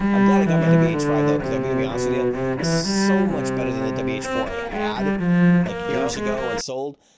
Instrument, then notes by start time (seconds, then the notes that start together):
cello
0.00 G3
0.46 E3
0.93 D3
1.42 C3
1.90 B2
2.34 C3
2.62 E3
2.84 G3
3.29 C3
4.23 C4
4.47 A#3
4.72 G#3
4.97 G3
5.19 F3
5.66 A#3
6.15 G#3
6.38 A#3